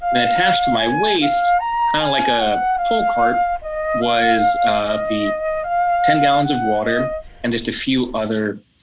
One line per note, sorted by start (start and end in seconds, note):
0.00 0.77 F5
0.77 1.17 G#5
1.21 1.59 F5
1.59 1.99 A#5
2.00 2.39 G#5
2.39 2.77 F#5
2.77 3.58 F5
3.61 4.01 D#5
4.01 4.82 F5
4.83 5.63 D#5
5.63 6.42 F5
6.42 6.83 F#5
6.83 7.23 D#5